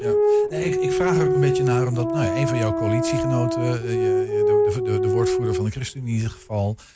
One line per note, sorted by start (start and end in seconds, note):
0.00 0.47 G#4
0.51 1.91 F#4
1.91 3.80 E4
3.80 4.27 F#4
4.27 4.74 G#4
4.74 5.68 F#4